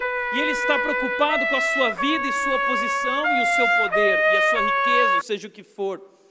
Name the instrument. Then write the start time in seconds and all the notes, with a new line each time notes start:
trumpet
0.00 B4
1.28 E5
1.97 C#5
3.23 F5
3.91 D#5
4.55 C#5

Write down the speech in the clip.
e ele está preocupado com a sua vida e sua posição e o seu poder e a sua riqueza, ou seja o que for,